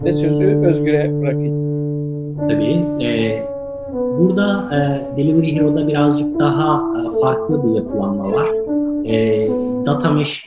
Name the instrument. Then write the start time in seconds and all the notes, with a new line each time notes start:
tuba
0.00 D3
2.38 D4
3.15 C#4
3.92 B3
4.74 C#4
5.53 D4
6.34 E4
7.11 A3
7.49 B3
7.89 C#4
8.30 A3
8.66 D4
9.08 C#4
9.47 B3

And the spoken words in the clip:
ve sözü Özgür'e bırakayım. Tabii. E, burada e, Delivery Hero'da birazcık daha e, farklı bir yapılanma var. E, data mesh